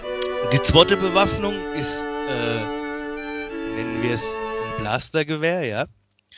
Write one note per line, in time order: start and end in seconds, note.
0.00 0.67 B3
0.00 0.37 F#4
0.00 0.71 B4
0.00 0.70 D5
0.38 0.69 G4
0.67 1.37 C#4
0.67 1.02 F#4
0.67 4.19 A4
0.67 1.40 E5
1.02 1.37 E4
1.41 3.50 D4
1.41 3.51 D4
1.41 3.16 F#5
3.16 3.49 G5
3.49 4.19 C#4
3.49 4.18 E4
3.49 4.89 A5
4.18 4.89 A3
4.18 4.88 A4
4.18 4.89 C#5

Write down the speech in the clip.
die zweite Bewaffnung ist, äh, nennen wir es ein Blastergewehr, ja.